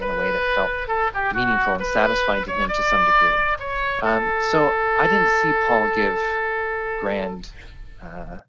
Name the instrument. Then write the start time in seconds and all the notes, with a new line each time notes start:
oboe
0.00 B4
0.87 A4
1.14 G4
1.34 F#4
1.79 B4
2.47 C#5
2.68 D5
3.59 C#5
4.03 A4